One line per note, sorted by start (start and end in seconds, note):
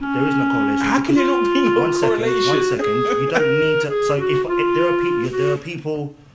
0.00 1.11 C#4
1.14 2.23 F4
2.23 2.77 F#4
2.77 3.32 G#4
3.35 3.87 A#4
3.87 4.15 G#4
4.17 4.45 F#4
4.46 5.29 F4
5.29 5.56 F#4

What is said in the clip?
stop. There is no correlation. How can there not be no one second, correlation? One second. You don't need to. So if, if there are people, there are people.